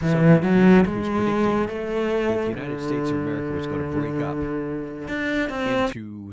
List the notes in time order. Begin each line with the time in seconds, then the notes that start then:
0.01 E3
0.42 F#3
0.85 G#3
1.68 A3
2.54 D3
5.07 D4
5.49 C4